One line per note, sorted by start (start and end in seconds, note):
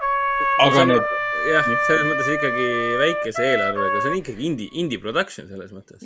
0.00 0.87 C#5
0.87 3.29 D5
3.34 3.75 E5
3.75 4.19 C#5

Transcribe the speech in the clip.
aga need. jah, selles mõttes ikkagi väikese eelarvega, see on ikkagi indie, indie production selles mõttes.